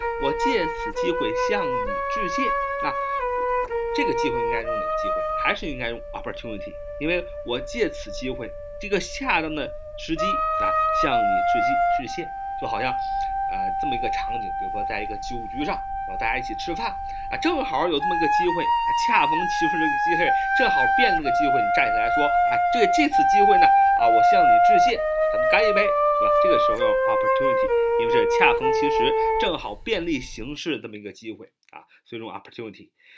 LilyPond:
\new Staff \with { instrumentName = "flute" } { \time 4/4 \tempo 4 = 65 ais'4 b'4 cis''4. b'8 | ais'4 dis''4 d''2~ | d''2. dis''4 | f''4 g''2.~ |
g''2.~ g''8 gis''8 | ais''4 gis''4 g''4 f''4~ | f''4 g''4 f''4 dis''4 | d''4 c''4 ais'4 a'4 | }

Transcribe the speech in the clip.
我借此机会向你致谢。那这个机会应该用哪个机会？还是应该用 opportunity？因为我借此机会，这个恰当的时机啊，向你致谢致谢，就好像呃这么一个场景，比如说在一个酒局上。然后大家一起吃饭啊，正好有这么一个机会啊，恰逢其时这个机会，正好变那个机会，你站起来说啊，这这次机会呢啊，我向你致谢啊，咱们干一杯，是吧？这个时候用 opportunity，因为是恰逢其时，正好便利行事这么一个机会啊，所以用 opportunity。